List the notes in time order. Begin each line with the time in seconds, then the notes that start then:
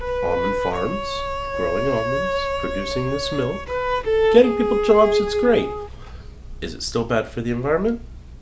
0.00 B4
0.73 C#5
3.67 B4
4.04 A4
4.41 G#4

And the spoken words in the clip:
almond farms growing almonds, producing this milk, getting people jobs. It's great. Is it still bad for the environment?